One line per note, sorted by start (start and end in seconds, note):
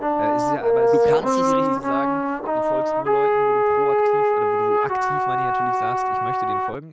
0.00 0.60 D4
0.60 1.21 A#3
1.23 1.81 C4
1.81 2.42 C#4
2.46 3.05 D#4
3.05 4.89 G#4
4.89 6.73 F#4